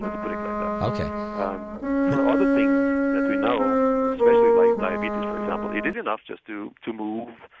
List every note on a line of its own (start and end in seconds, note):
0.00 1.78 G#3
1.81 3.57 C#4
3.57 4.16 C4
4.18 4.76 A#3
4.76 5.93 G#3